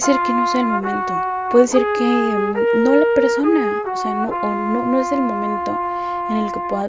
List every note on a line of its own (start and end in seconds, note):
0.02 0.83 F4
0.83 1.69 F#4
1.73 2.55 G#4
2.55 3.41 A#4
3.43 3.85 G#4
3.85 4.28 F#4
4.30 6.84 F4